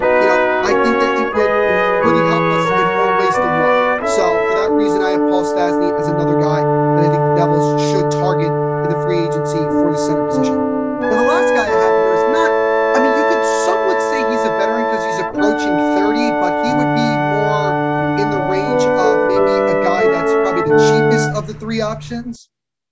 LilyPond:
<<
  \new Staff \with { instrumentName = "trumpet" } { \time 4/4 \tempo 4 = 90 b'4 cis''4 dis''4 cis''4~ | cis''4 d''4 e''4 fis''4~ | fis''1~ | fis''1~ |
fis''8 gis''4 a''2~ a''8~ | a''2. fis''4~ | fis''1~ | fis''4 e''2 fis''4 | }
  \new Staff \with { instrumentName = "horn" } { \time 4/4 fis'2 b'2 | ais'4 b'4 a'2~ | a'1~ | a'1~ |
a'8 b'4 cis''2~ cis''8~ | cis''2. a'4~ | a'1 | b'2 a'2 | }
  \new Staff \with { instrumentName = "trombone" } { \time 4/4 dis'4 cis'4 gis'2 | fis'2 e'4 d'4~ | d'1~ | d'1~ |
d'4. e'2~ e'8~ | e'2. d'4~ | d'1~ | d'2 cis'4 a4 | }
  \new Staff \with { instrumentName = "tuba" } { \time 4/4 b4 ais4 gis8 fis8 e4 | fis4 b4 cis'4 d'4~ | d'4 d2.~ | d2~ d8 d'4 c'8~ |
c'8 b4 a2~ a8~ | a2. d'4~ | d'4 d2 d'8 cis'8 | b8 a8 g4 a4 d4 | }
>>